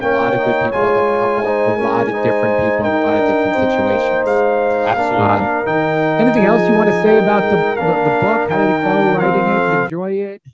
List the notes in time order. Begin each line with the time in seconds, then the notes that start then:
0.00 A#3 C#4 C#5 G5
0.36 D#4
0.71 G#3 F4 G#5
1.43 D#4 C5
1.75 C#4 A#4
2.12 D#4 C5
2.82 D#4 A#4 G5
3.18 D4
3.52 C4 C5
3.91 A#3
4.24 G#3 F5
4.93 A#3 D4 A#4
5.65 D#3 D#4 G5
6.36 F3 G#4 G#5
7.04 G3 A#4 G5
7.40 G#3
7.76 A#3 D4 F5
8.49 D#3 D#4 G5
8.81 D4
9.16 F3 C4 F5
9.53 A4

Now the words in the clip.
lot of good people that can help a, a lot of different people in a lot of different situations. Absolutely. Um, anything else you want to say about the, the, the book? How did it go writing it? Did you enjoy it?